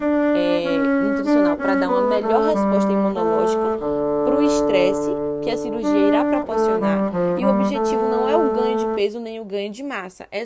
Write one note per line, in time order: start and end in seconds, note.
0.00 0.61 D4
0.63 1.24 C#4
1.24 1.56 D4
1.58 1.86 C#4
1.86 2.18 B3
2.22 2.52 A3
2.52 3.14 G3
3.14 3.77 A3
3.79 5.81 D3
5.81 6.44 D4
6.49 6.79 A3
6.79 7.11 G3
7.12 7.40 F3
7.40 7.72 G3
7.73 8.99 A3